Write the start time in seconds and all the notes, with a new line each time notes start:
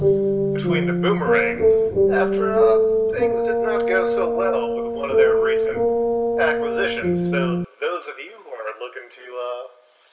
0.00 G3
0.63 F3
1.25 A#3
1.59 A3
1.94 G3
2.53 A3
3.18 A#3
5.10 A3
5.74 A#3
7.02 F3